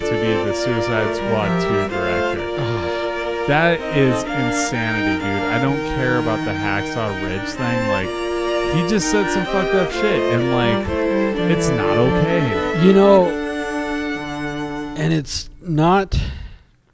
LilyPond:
<<
  \new Staff \with { instrumentName = "violin" } { \time 4/4 \tempo 4 = 127 d''2. e''4 | f''4 d''2. | dis''4 f''4 g''4 f''4 | g''1 |
a''4 ais''2 g''4~ | g''4 f''8 dis''8 d''4 c''4 | d''2 e''2 | fis''1 | }
  \new Staff \with { instrumentName = "violin" } { \time 4/4 a'4 ais'2. | c''4 ais'2.~ | ais'8 a'8 ais'2.~ | ais'1 |
c''4 d''2 ais'4 | dis''4 c''4 ais'4 a'4~ | a'1~ | a'1 | }
  \new Staff \with { instrumentName = "viola" } { \time 4/4 f'2. g'4 | f'1 | dis'4 d'4 dis'4 d'4 | dis'1~ |
dis'4 f'2 dis'8 f'8 | g'4 f'2 e'4 | d'8 e'8 f'8 d'8 cis'8 d'8 e'8 cis'8 | d'1 | }
  \new Staff \with { instrumentName = "cello" } { \time 4/4 d'8 c'8 ais4 a8 g8 f8 g8 | a4 ais2. | c'4 ais4 dis'4 ais4 | dis2. dis'8 d'8 |
c'4 ais2 dis'8 d'8 | c'8 ais8 a4 ais8 g8 a8 g8 | f8 e8 d8 f8 a8 b8 cis'8 a8 | d'2 d2 | }
>>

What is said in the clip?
to be the Suicide Squad two director. that is insanity, dude. I don't care about the Hacksaw Ridge thing. Like, he just said some fucked up shit, and like, it's not okay. You know, and it's not